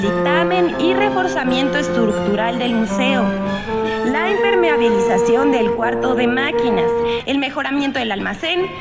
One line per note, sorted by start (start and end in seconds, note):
0.02 0.70 F3
0.70 1.42 C3
1.43 2.87 F3
2.87 3.59 G3
3.66 4.34 A3
4.34 5.78 A#3
5.78 6.50 A#2
6.51 7.20 A#3